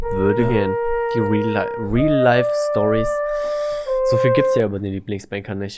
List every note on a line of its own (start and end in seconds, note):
0.01 1.93 A#4
1.94 2.33 D#5
2.33 3.86 D5
3.86 4.60 C5